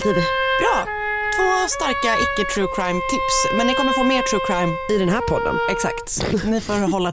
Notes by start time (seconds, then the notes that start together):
0.00 C5
0.85 G#4
1.71 C#5
2.60 C5
5.18 A#4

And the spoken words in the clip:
TV. Bra! Två starka icke true crime tips. Men ni kommer få mer true crime. I den här podden. Exakt. Ni får hålla